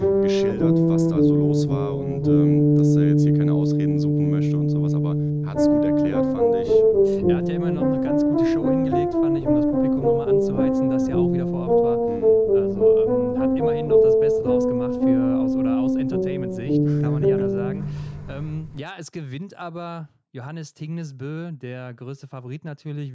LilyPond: \new Staff \with { instrumentName = "tuba" } { \time 4/4 \tempo 4 = 108 g4 e4 d4 cis4 | d1~ | d2 d'4 c'8 ais8 | a8 g8 f4 c'8 d'8 e'8 c'8 |
f'8 e'8 d'8 c'8 ais8 g8 c'4 | f4 ais4 a8 g8 a8 b8 | c'8 ais8 a4 b4 c'4~ | c'4 fis4 d4 g4 | }